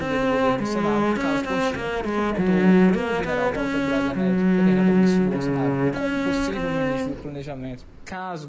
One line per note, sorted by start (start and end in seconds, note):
0.00 0.59 C4
0.59 1.16 G#3
1.16 1.44 C#4
1.44 1.74 C4
1.75 2.04 A#3
2.04 2.34 G#3
2.37 2.94 F#3
2.94 3.23 A#3
3.24 3.53 B3
3.55 4.14 C#4
4.14 5.33 F#3
5.34 5.93 C#3
5.93 6.53 C#4
6.53 7.12 C4